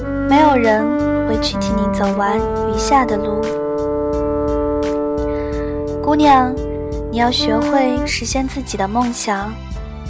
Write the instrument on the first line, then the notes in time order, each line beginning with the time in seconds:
bassoon
0.00 C#4
0.77 D4
1.51 G3
2.23 A3
2.97 D3
7.36 D4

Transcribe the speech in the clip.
没有人会去替你走完余下的路。姑娘，你要学会实现自己的梦想。